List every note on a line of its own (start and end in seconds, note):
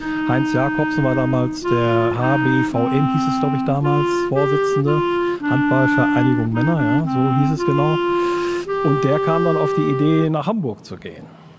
0.00 1.61 D#4
1.61 2.15 F4
2.18 2.71 D#4
2.71 3.79 C4
3.81 4.32 F4
4.32 4.84 G4
4.84 5.38 F4
5.39 6.47 D4
6.51 6.74 D#4
6.74 7.01 D4
7.02 7.56 C4
7.56 8.64 F4
8.65 10.27 G4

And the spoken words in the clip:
Heinz Jakobsen war damals der HBVM, hieß es, glaube ich, damals, Vorsitzende. Handballvereinigung Männer, ja, so hieß es genau. Und der kam dann auf die Idee, nach Hamburg zu gehen.